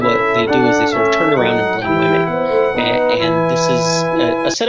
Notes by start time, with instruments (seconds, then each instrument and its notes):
0.00 tuba C#4, trombone E4, horn A4, trumpet E5
0.47 tuba D4, trombone D4, trumpet F#5
0.91 tuba A3, trombone C#4, trumpet E5
1.34 tuba F#3, trombone D#4, trumpet F#5
1.81 tuba E3, trombone E4, horn G4, trumpet G5
2.26 tuba B3, horn C5, trumpet F#5
2.49 tuba A3
2.74 tuba B3, trombone D#4, horn B4
3.18 tuba E3, trombone E4, trumpet G#5
4.13 tuba E4